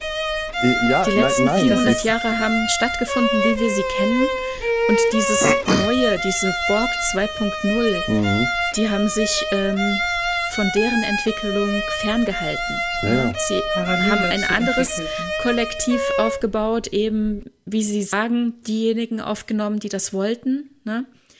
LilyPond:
\new Staff \with { instrumentName = "violin" } { \time 4/4 \tempo 4 = 117 dis''4 f''4 cis''4 dis''4 | f''2 cis''4 c''4~ | c''4 ais'4 cis''4 dis''4 | f''2 dis''2 |
f''4 dis''2 f''4~ | f''8 fis''8 gis''4 dis''2 | f''2 dis''4 f''4 | fis''8 f''8 dis''2 cis''4 | }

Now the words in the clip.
Äh, ja, die letzten nein, 400 Jahre haben stattgefunden, wie wir sie kennen. Und dieses neue, diese Borg 2.0, mhm. die haben sich ähm, von deren Entwicklung ferngehalten. Ja, ja. Sie Parallel haben ein anderes Kollektiv aufgebaut, eben, wie Sie sagen, diejenigen aufgenommen, die das wollten, ne?